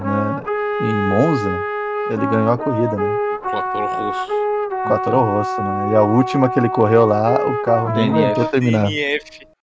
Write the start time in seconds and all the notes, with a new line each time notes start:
0.00 C#4
0.46 G#4
2.15 C#4
2.59 D#4
2.97 G#4
3.44 F#4
4.28 G#4
4.70 F#4
7.25 G#4
7.66 F#4
7.85 E4
8.11 D#4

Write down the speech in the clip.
né, em Monza, ele ganhou a corrida, né? Com a Toro Rosso. Toro Rosso, né? E a última que ele correu lá, o carro nem DNF. aguentou terminar. DNF.